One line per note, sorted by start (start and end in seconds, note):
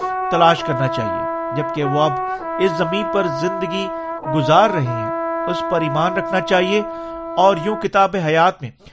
0.00 0.58 F#4
0.58 1.79 E4
1.83 2.40 F#4
2.40 4.22 E4
4.24 4.84 D#4
4.84 7.87 E4